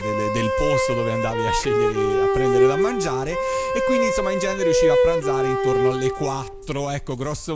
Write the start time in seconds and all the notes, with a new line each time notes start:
0.00 C5
1.30 A#4
1.65 G#4
1.94 G4
3.30 C5
4.58 B4
5.21 G4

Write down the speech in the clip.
del, del, posto dove andavi a scegliere a prendere da mangiare. E quindi insomma in genere riuscivi a pranzare intorno alle 4 ecco grosso